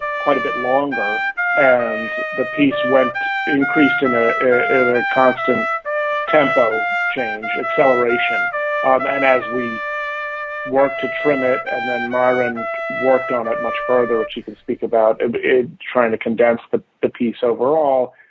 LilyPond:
\new Staff \with { instrumentName = "trumpet" } { \time 4/4 \tempo 4 = 134 d''2 g''4 f''4 | dis''2 d''4 g''4 | f''4 e''4 f''4 g''4 | e''4 d''4 e''4 f''4 |
g''8 f''8 e''4 f''4 d''4 | e''4 d''2. | e''2 g''4 fis''4 | e''2 d''2 | }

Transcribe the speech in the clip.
quite a bit longer, and the piece went increased in a, in a constant tempo change, acceleration. Um, and as we worked to trim it, and then Myron worked on it much further, which he can speak about, it, it, trying to condense the, the piece overall.